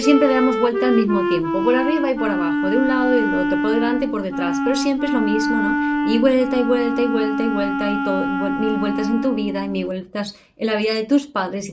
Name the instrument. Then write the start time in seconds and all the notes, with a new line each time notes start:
clarinet
0.00 A4
0.71 G4
1.06 F4
1.41 E4
2.13 D4
4.27 C#4
4.95 D4
6.35 C#4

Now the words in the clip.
siempre damos vuelta al mismo tiempo, por arriba y por abajo, de un lado y del otro, por delante y por detrás, pero siempre es lo mismo, ¿no? Y vuelta y vuelta y vuelta y vuelta y mil vueltas en tu vida y mil vueltas en la vida de tus padres y